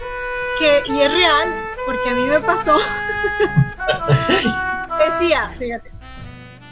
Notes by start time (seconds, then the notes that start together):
0.00 B4
0.88 A4
1.77 B4
2.42 A4
2.64 G#4
3.78 F#4
3.98 E4
4.42 F#4
4.88 E4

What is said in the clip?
que, y es real, porque a mí me pasó, decía, fíjate,